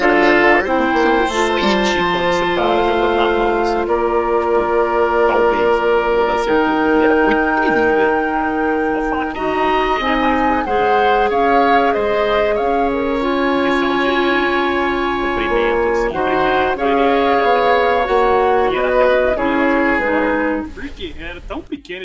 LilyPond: <<
  \new Staff \with { instrumentName = "flute" } { \time 4/4 \tempo 4 = 93 f''4 g''4 a''2 | f''2 d''2~ | d''2 g''2~ | g''2~ g''8 ais''4 gis''8~ |
gis''8 fis''4 f''4 dis''4 f''8 | ais'8 gis''2.~ gis''8~ | gis''4 fis''4 f''2 | fis''4 dis''4 cis''4 b'4 | }
  \new Staff \with { instrumentName = "oboe" } { \time 4/4 a'4 c''2.~ | c''2 ais'2~ | ais'1~ | ais'2~ ais'8 dis''4.~ |
dis''8 c''4 cis''4 c''4 cis''8~ | cis''1~ | cis''4 c''4 cis''2~ | cis''4 b'4 gis'2 | }
  \new Staff \with { instrumentName = "clarinet" } { \time 4/4 f'4 e'4 f'2~ | f'1~ | f'2 dis'2~ | dis'2~ dis'8 fis'4 dis'8~ |
dis'8 gis'2.~ gis'8~ | gis'8 f'2.~ f'8~ | f'4 fis'4 gis'2 | fis'2 e'4 dis'4 | }
  \new Staff \with { instrumentName = "bassoon" } { \time 4/4 d'4 c'8 ais8 a8 g8 f4 | a2 ais2~ | ais2 dis2~ | dis2~ dis8 dis'4 c'8~ |
c'8 gis4 cis'4 gis4 cis'8~ | cis'1 | ais4 dis'4 cis'4 b4 | ais4 b4 cis'4 gis4 | }
>>